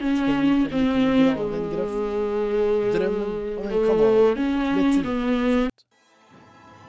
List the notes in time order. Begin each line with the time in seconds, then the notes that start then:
0.00 C#4
0.71 C4
1.35 G#3
3.70 A3
4.36 C#4
5.04 B3